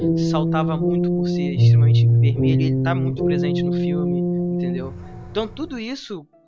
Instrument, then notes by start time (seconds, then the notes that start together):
tuba
0.00 E3
0.79 F3
1.56 A#2
2.37 C3
3.18 F3